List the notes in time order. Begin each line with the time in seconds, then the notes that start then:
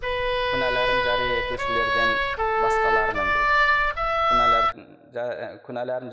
0.02 B4
1.58 C#5
2.37 A4
3.14 D5
3.96 E5